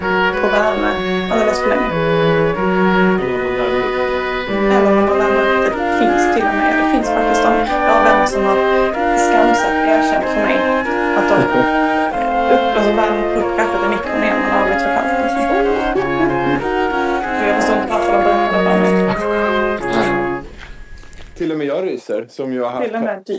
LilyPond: <<
  \new Staff \with { instrumentName = "flute" } { \time 4/4 \tempo 4 = 94 cis''2 dis''4 cis''4~ | cis''4 dis''2 d''4 | dis''4 f''4 g''4 f''4 | g''4 dis''4 f''4 g''4 |
gis''2 g''4 f''4 | dis''4 cis''4 dis''4 f''4~ | f''8 fis''8 gis''4 fis''2 | f''4 dis''2 cis''4 | }
  \new Staff \with { instrumentName = "oboe" } { \time 4/4 ais'8 b'8 cis''4. b'4. | ais'4 b'2. | c''4 ais'8 gis'8 g'4 c''4 | d''4 c''4 ais'2 |
c''4 ais'2 c''4~ | c''4 ais'4 gis'2 | cis''8 c''8 cis''8 c''8 ais'4 gis'4 | cis''2 c''4 gis'4 | }
  \new Staff \with { instrumentName = "horn" } { \time 4/4 fis'2. gis'4 | fis'2. g'4~ | g'4 f'4 dis'2 | d'4 g'4 f'4 dis'4~ |
dis'4 f'4 dis'4 c'4 | f'2 dis'4 cis'8 c'8 | cis'8 dis'8 f'4 fis'8 f'8 dis'4 | f'4 ais'4 gis'8 fis'8 f'4 | }
  \new Staff \with { instrumentName = "cello" } { \time 4/4 fis8 gis8 ais8 fis8 b4 e4 | fis4 b2 g4 | c'4 d'4 dis'4 a4 | b4 c'4 d'4 dis'4 |
c'4 d'4 dis'4 a4~ | a4 ais4 c'4 cis'4~ | cis'4 cis4 dis'8 cis'8 c'4 | ais8 gis8 fis4 gis4 cis4 | }
>>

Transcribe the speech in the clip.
på värme alldeles för länge. Eller om man värmer upp det. Som, Eller om man värmer upp det. Det finns till och med. Det finns faktiskt de. Jag har vänner som har skamset erkänt för mig att de eh, upp, alltså värmer upp kaffet i mikron igen när det har blivit för kallt. Liksom. Och jag förstår inte varför de berättar det för mig. Nej. Till och med jag ryser som ju har haft Till och med du.